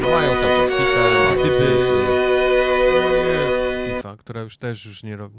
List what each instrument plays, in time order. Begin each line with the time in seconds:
0.00 cello B3, viola F#4, violin B4 D#5
0.67 cello A#3, violin C#5 F#5
1.35 cello B3, violin B4 D#5